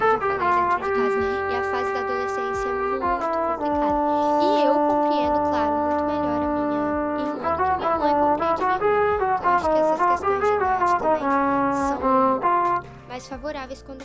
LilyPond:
\new Staff \with { instrumentName = "trombone" } { \time 4/4 \tempo 4 = 150 a'8 g'8 f'4 g'2~ | g'2.~ g'8 f'8 | e'4 d'2.~ | d'1~ |
d'2~ d'8 e'8 fis'8 e'8 | d'4 e'8 fis'8 gis'4 fis'8 f'8 | dis'4 f'8 g'8 gis'8 fis'8 f'8 dis'8 | cis'2 c'4 f'4 | }